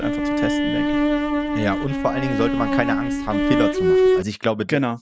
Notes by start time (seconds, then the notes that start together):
0.00 D4
1.87 C#4
3.31 D4
3.73 F#4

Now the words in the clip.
einfach zu testen, denke ich. Ja, und vor allen Dingen sollte man keine Angst haben, Fehler zu machen. Also ich glaube, genau.